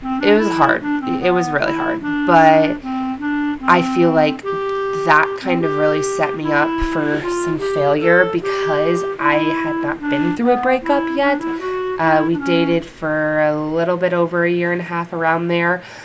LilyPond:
\new Staff \with { instrumentName = "clarinet" } { \time 4/4 \tempo 4 = 150 c'8 d'8 e'4 d'8 c'8 b4 | e'4 d'2 c'4 | d'4 c'2 g'4~ | g'4. c'8 g'2 |
e'2 f'4 g'4 | a'4 g'2 e'4~ | e'4 d'4 b4 e'4 | d'8 e'8 fis'4 e'8. d'16 cis'4 | }